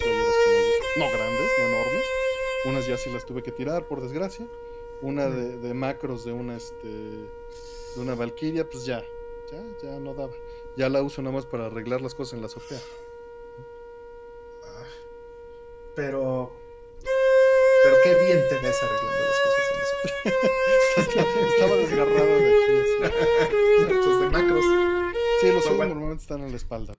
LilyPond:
\new Staff \with { instrumentName = "violin" } { \time 4/4 \tempo 4 = 74 ais'4 c''2. | ais'1~ | ais'1~ | ais'1~ |
ais'1~ | ais'4 c''2 cis''4~ | cis''4 c''4 ais'4 gis'4~ | gis'8 ais'8 gis'8 fis'8 f'4 ais'4 | }